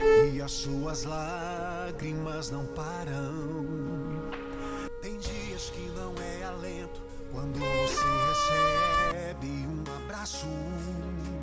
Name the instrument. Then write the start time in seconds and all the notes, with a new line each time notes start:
viola
0.00 A4
0.29 A#4
7.61 C5
7.96 D5